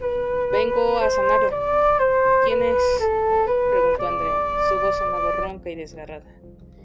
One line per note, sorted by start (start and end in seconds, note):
0.00 1.00 B4
1.00 1.50 C5
1.50 1.99 D5
1.99 2.48 C5
2.48 2.98 B4
2.99 3.47 A4
3.47 3.97 B4
3.98 5.48 D5